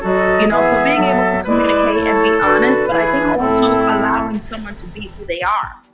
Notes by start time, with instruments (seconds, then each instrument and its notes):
0.00 bassoon F#3, clarinet F#4, oboe A4, flute D#5
0.48 bassoon E3, clarinet B3, oboe G#4, flute E5
0.95 bassoon F#3, oboe A4
1.44 bassoon G#3, clarinet E4, oboe B4, flute D5
1.93 bassoon A3, oboe A4, flute C#5
2.40 bassoon D3, clarinet F#4, flute B4
2.89 bassoon E3, clarinet E4, oboe G#4
3.16 clarinet D4
3.35 bassoon A2, clarinet C4, oboe E4, flute A4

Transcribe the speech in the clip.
You know, so being able to communicate and be honest, but I think also allowing someone to be who they are.